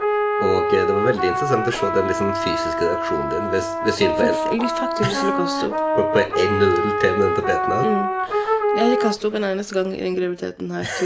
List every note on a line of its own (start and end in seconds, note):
0.00 1.14 G#4
1.17 1.74 F#4
1.75 4.00 E4
4.00 4.57 D#4
4.61 5.12 E4
5.12 5.70 C#4
5.71 6.28 D#4
6.31 7.43 G#4
7.43 8.29 F#4
8.30 8.45 G#4
8.46 8.59 A4
8.59 9.17 G#4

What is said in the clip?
og eh, det var veldig interessant å se den liksom fysiske reaksjonen din ved, ved syn på en, faktisk lyst til å kaste opp. på, en rull til med den tapeten her. Jeg har ikke kastet opp en eneste gang i den graviditeten her,